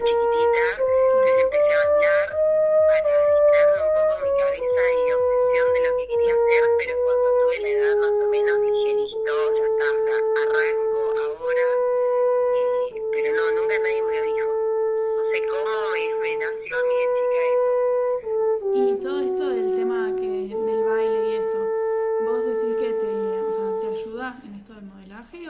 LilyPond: \new Staff \with { instrumentName = "horn" } { \time 4/4 \tempo 4 = 79 ais'4 c''4 d''4 dis''4 | d''4 dis''8 cis''8 b'2 | ais'4 b'4 gis'2 | a'2. b'4~ |
b'4 a'2.~ | a'2 b'2 | a'8 g'8 fis'2 a'4~ | a'1 | }